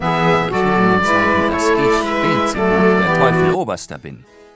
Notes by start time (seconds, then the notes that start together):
0.00 E3 B3 G#4 E5
0.48 F#3 F#4 A4 D5
1.03 G#3 E4 B4
1.51 A3 A4 C#5
1.77 D5
2.01 G#3 B4 E5
2.54 F#3 A3 A4 D5
3.03 E3 B3 G4
3.32 F#4